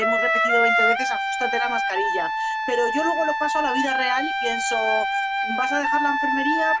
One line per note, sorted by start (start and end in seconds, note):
0.00 0.48 E5
0.48 0.95 F5
0.95 1.92 G5
1.94 3.87 A5
3.87 5.80 G5
5.82 6.79 A5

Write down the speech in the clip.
hemos repetido 20 veces, ajustate la mascarilla. Pero yo luego lo paso a la vida real y pienso, ¿vas a dejar la enfermería